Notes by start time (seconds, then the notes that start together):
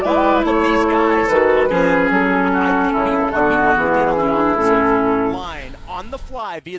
0.00 G#3 E4 B4 D5
0.44 A3 C#5
0.86 A4
1.27 D#3 F#4 B4
1.68 F3 C#4 G#4
2.10 F#3 A4
2.52 F#4
2.92 C#3 E4
3.31 D3 B3 F#4
3.76 E3 G#4
4.16 C#4 E4
4.35 D4
4.55 A2 C#4 A4